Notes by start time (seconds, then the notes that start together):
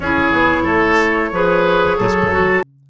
0.00 C#4 E4 G#4 C#5
0.31 B3
0.63 A3 A4
1.32 F3 G#4 B4
1.97 F#3 A4
2.32 F#4
2.47 A5